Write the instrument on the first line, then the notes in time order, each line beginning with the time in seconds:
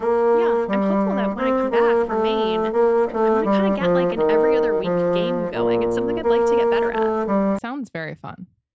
bassoon
0.00 A#3
0.67 G3
1.36 C4
1.71 A#3
2.08 A3
2.72 A#3
3.13 A3
3.44 G3
3.79 F3
4.15 D#3
4.83 F3
5.52 A#2
6.23 A#3
6.92 A3
7.26 G3